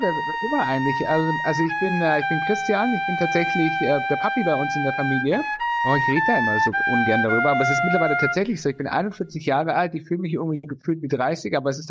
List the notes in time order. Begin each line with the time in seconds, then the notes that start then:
0.00 A#5
1.68 G#5
2.20 G5
5.30 G#5
5.59 A#5
6.14 A5
6.71 G5
7.28 F5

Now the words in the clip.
Wer, wer immer eigentlich. Also, also ich bin, äh, ich bin Christian, ich bin tatsächlich äh, der Papi bei uns in der Familie. Oh, ich rede da immer so ungern darüber, aber es ist mittlerweile tatsächlich so. Ich bin 41 Jahre alt, ich fühle mich irgendwie gefühlt wie 30, aber es ist